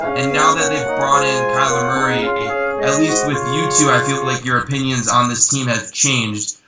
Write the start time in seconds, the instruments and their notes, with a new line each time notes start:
0.00 trombone C#4, tuba C#4, horn G#4, trumpet F5
0.29 tuba B3
0.56 tuba A#3, horn C#5, trumpet F#5
0.87 trombone D#4
1.10 tuba G#3, trombone F4, horn C5, trumpet G#5
1.66 tuba A#3, horn C#5, trumpet F#5
1.93 tuba C4, trombone D#4, horn G#4
2.21 tuba C#4, trombone F4, trumpet F5
2.48 trombone G#4, horn C#5
2.77 tuba G#3, trumpet D#5
3.07 trombone F#4, horn C5
3.31 tuba C#3, trombone F4, horn G#4, trumpet C#5